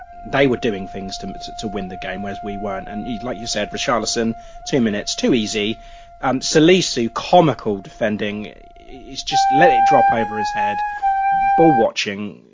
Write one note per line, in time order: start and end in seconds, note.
0.00 9.30 F5
9.30 10.14 G5
10.15 10.99 G#5
11.01 11.85 G5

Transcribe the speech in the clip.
they were doing things to, to, to win the game, whereas we weren't. And like you said, Richarlison, two minutes, too easy. Um, Salisu, comical defending. He's just let it drop over his head. Ball watching.